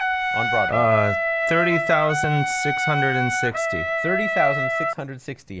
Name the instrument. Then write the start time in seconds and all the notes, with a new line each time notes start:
trumpet
0.00 F#5
0.72 E5
2.09 F#5
3.53 E5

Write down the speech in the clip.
On Broadway. Uh, 30,660. 30,660.